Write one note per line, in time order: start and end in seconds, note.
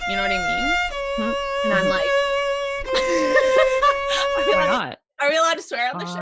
0.00 0.90 F5
0.90 2.84 C#5
2.85 3.82 C5
3.83 4.78 C#5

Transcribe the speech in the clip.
You know what I mean? Mhm. And I'm Mhm. like, are, we why not are we allowed to swear on the show?